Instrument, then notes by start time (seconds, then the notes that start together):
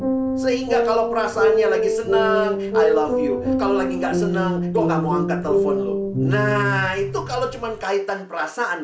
tuba
0.00 C4
0.67 A#3
1.36 A3
2.05 G3
2.71 A3
3.09 B3
3.44 C4
4.10 F3
4.75 E3
5.09 F3
5.48 G3
6.13 C3